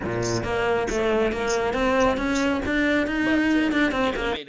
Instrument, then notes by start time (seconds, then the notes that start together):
cello
0.04 A#2
0.43 A#3
0.90 A3
1.32 A#3
1.73 C4
2.17 C#4
2.65 D4
3.07 D#4
3.72 D4
3.91 C4
4.16 A#3